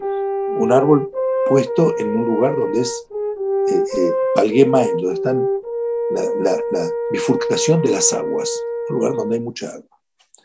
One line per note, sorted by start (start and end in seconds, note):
0.00 1.11 G4
1.13 1.65 C5
1.65 3.06 A#4
3.10 3.35 G#4
3.35 3.89 G4
3.89 4.45 C5
4.49 5.05 A#4
5.06 5.62 G4
5.63 9.53 A#4